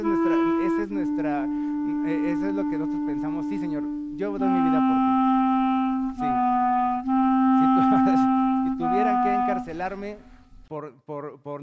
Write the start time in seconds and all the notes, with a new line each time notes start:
0.00 E4
0.85 D4
4.36 C4
6.15 B3
7.03 C4
8.77 B3